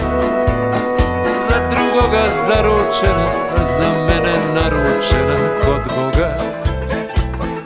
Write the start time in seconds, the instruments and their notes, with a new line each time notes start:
0.00 tuba B3, trombone F#4, horn B4, trumpet D#5
2.35 tuba A#3, trumpet C#5, horn C#5
3.53 tuba B3, horn B4, trumpet D#5
4.13 tuba A#3
4.70 tuba G#3, trombone G#4, trumpet E5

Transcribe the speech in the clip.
Za drugoga zaručena, a za mene naručena kod Boga.